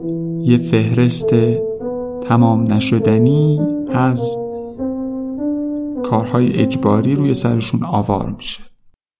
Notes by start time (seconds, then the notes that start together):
0.00 E3
1.20 A3
1.80 B3
2.38 C4
2.98 A3
3.57 D4
3.87 C4
4.17 A#3
4.78 C4
5.37 D4
5.95 B3
6.56 C4
7.13 F#3